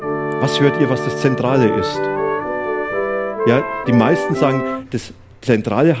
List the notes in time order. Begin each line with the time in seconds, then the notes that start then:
0.00 D3 A3 F#4 D5
1.44 F#3 D4 A4
1.92 G3 G4 B4
2.16 A3 C#5
2.40 B3 F#4 D5
2.64 A3
2.89 G3 E4 B4
3.35 A3 A4 C5
3.83 B3 D4 G4 D5
4.33 C4 E5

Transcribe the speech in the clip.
Was hört ihr, was das Zentrale ist? Ja, die meisten sagen, das Zentrale